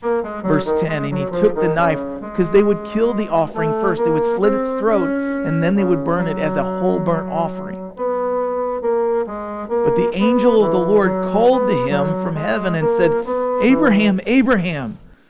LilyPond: \new Staff \with { instrumentName = "bassoon" } { \time 4/4 \tempo 4 = 136 ais8 gis8 fis8 dis8 gis8 fis8 f8 dis8 | cis4 gis2. | a4 ais4 c'4 cis'4~ | cis'4 cis4 fis2~ |
fis2 b2 | ais4 gis4 ais4 b4 | e4 fis4 b4 fis4 | gis4 ais4 b4 e4 | }